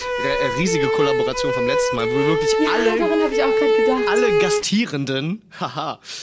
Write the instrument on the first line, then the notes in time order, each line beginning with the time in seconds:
violin
0.00 B4
0.65 A4
1.32 B4
1.98 A4
2.98 G#4
3.31 A4
3.96 G#4